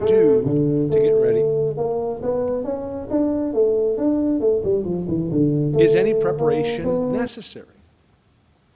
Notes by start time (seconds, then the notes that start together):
0.00 A3
0.45 D3
0.89 A3
1.77 A#3
2.22 B3
2.64 C#4
3.10 D4
3.53 A3
3.97 D4
4.40 A3
4.63 G3
4.84 F3
5.08 E3
5.31 D3
5.73 A3
6.38 A#3
6.83 B3